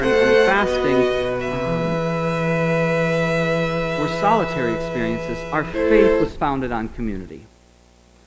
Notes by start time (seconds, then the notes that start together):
0.00 A3 A4 C5 F#5
0.54 B3 F#4 B4 D#5
1.09 B2
1.40 E5
1.64 E3 G#4
5.72 A3 E4 A4 C5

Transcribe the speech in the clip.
and, and fasting um, were solitary experiences, our faith was founded on community.